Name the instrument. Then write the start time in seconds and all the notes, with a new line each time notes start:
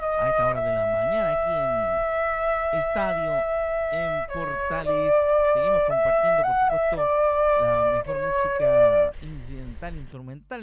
flute
0.00 D#5
0.54 E5
4.28 C#5
4.84 D5
5.89 E5
6.43 F#5
6.69 E5
6.96 D5
8.06 C#5
8.59 D5